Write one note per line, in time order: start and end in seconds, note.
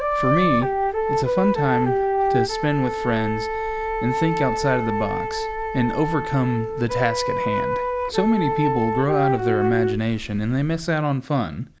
0.00 0.61 D5
0.61 0.92 G4
0.93 1.23 A4
1.24 1.54 B4
1.54 1.85 A4
1.85 2.46 G4
2.48 6.88 A4
6.88 8.10 B4
8.13 9.05 A4
9.06 9.36 G4
9.36 9.98 F#4